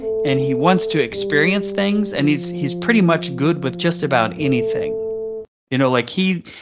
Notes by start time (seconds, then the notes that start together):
0.00 A3
1.11 G3
2.18 F3
4.38 A3